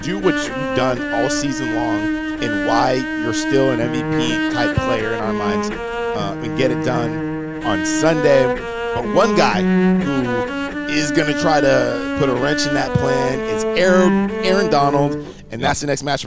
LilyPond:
\new Staff \with { instrumentName = "cello" } { \time 4/4 \tempo 4 = 126 dis'8 d'8 c'4 d'4 dis'4~ | dis'4 d'4 dis'2 | dis4 dis'8 d'8 c'8 ais8 gis4 | ais4 dis2. |
dis'4 b4 ais4 gis4 | fis4 cis'8 b8 cis'8 d'4.~ | d'4 cis'4 d'4 b4 | a4 g4 a4 d4 | }